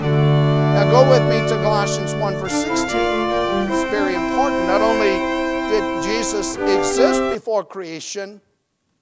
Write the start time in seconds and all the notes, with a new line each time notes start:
0.00 D3 A3 F#4 D5
2.44 D4 A4 F5
2.66 C4 E4
2.87 A#3 F4 D5
3.10 A3
3.28 A#3 G5
3.48 G3
3.65 C4 E4 C5
3.91 D4
4.11 E4
6.55 B3 D4 G4
6.72 F5
6.93 C4 E5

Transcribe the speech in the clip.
Now go with me to Colossians 1, verse 16. It's very important. Not only did Jesus exist before creation,